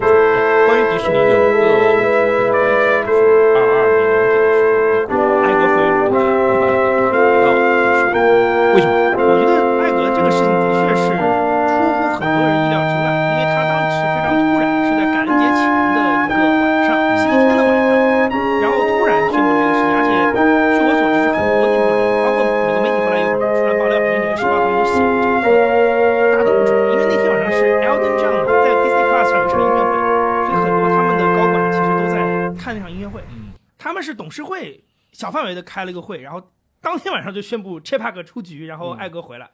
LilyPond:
<<
  \new Staff \with { instrumentName = "trumpet" } { \time 4/4 \tempo 4 = 59 c''4 e''4. d''8 c''4~ | c''4 d''4 e''4 f''4 | g''4 f''2. | g''2. gis''4 |
g''4 gis''4 ais''4 gis''4 | g''4 gis''2 dis''4 | f''2 dis''2 | f''4 cis''4 c''2 | }
  \new Staff \with { instrumentName = "horn" } { \time 4/4 a'4 b'8 a'8 b'4 a'4~ | a'4 g'2 f'4~ | f'2 a'4 ais'4~ | ais'1~ |
ais'4 c''4 gis'4 ais'4~ | ais'4 c''2. | gis'4 cis''2 c''4~ | c''4. ais'8 a'2 | }
  \new Staff \with { instrumentName = "trombone" } { \time 4/4 e'1~ | e'4 d'4 c'2 | ais4 c'2 d'4 | dis'2. f'4 |
dis'2 cis'8 dis'8 f'4 | dis'2. gis'4 | f'4 ais'2 gis'8 g'8 | f'1 | }
  \new Staff \with { instrumentName = "tuba" } { \time 4/4 a4 gis2 a4~ | a4 b4 c'4 a4 | ais4 a4 f4 ais4 | dis2 dis'4 d'4 |
dis'4 c'4 cis'4 d'4 | dis'4 gis2. | cis'8 c'8 ais4 g4 gis4 | a4 ais4 f2 | }
>>